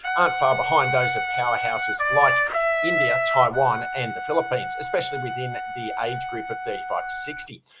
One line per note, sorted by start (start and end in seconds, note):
0.03 1.98 F#5
1.98 2.48 D5
2.53 3.52 E5
3.52 7.50 F#5